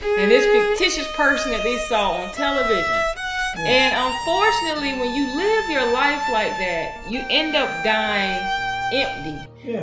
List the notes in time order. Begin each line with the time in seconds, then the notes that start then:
0.02 G#4
0.77 D#5
2.36 E5
3.15 F#5
3.56 G#5
3.95 A#5
4.75 A5
7.12 G5